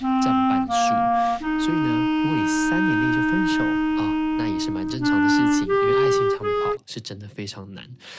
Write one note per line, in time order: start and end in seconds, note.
0.00 0.67 C4
0.67 1.38 A#3
1.40 4.97 D#4
4.98 5.66 D4
5.66 6.37 G4
6.40 6.75 G#4